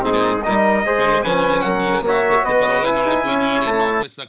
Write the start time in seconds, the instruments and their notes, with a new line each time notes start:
0.00 bassoon G#3, trombone C4, flute D#4, trumpet G#4
0.42 bassoon G3, trombone D#4, flute A#4, trumpet D#5
0.84 bassoon G#3, trombone G#4, flute C5
1.22 bassoon F3, trombone C#4, flute B4, trumpet G#5
1.61 bassoon F#3, flute A#4, trumpet F#5
2.01 bassoon A#3, trombone F#4, flute C#5
2.07 trumpet E5
2.43 bassoon B3, flute B4, trumpet D#5
2.83 bassoon E4, trombone E4, trumpet G#5
3.05 bassoon D#4
3.25 bassoon C#4, flute C#5
3.64 bassoon A3, trumpet A5